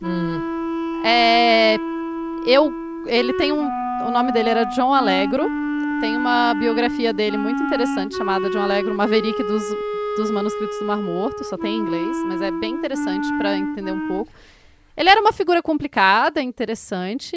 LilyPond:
\new Staff \with { instrumentName = "clarinet" } { \time 4/4 \tempo 4 = 135 e'1~ | e'2. fis'4 | b2. cis'4 | d'1~ |
d'16 cis'2 fis'4.~ fis'16~ | fis'16 gis'2.~ gis'8.~ | gis'2 e'2~ | e'4 d'2 dis'4 | }